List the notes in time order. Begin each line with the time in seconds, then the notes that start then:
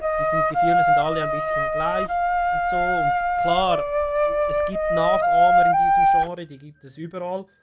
0.00 D#5
0.53 F5
1.03 D#5
2.08 F5
3.67 D5
4.71 D#5
5.21 F5
5.72 G5